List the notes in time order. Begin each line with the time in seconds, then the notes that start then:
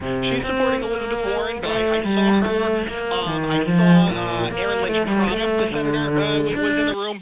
0.01 C3
0.42 C4
0.81 A#3
1.63 A3
2.04 G3
2.46 A3
2.88 A#3
3.25 D#3
3.66 F3
4.10 A#2
4.50 A#3
4.87 A3
5.06 G3
5.30 A3
5.70 D3
6.54 D4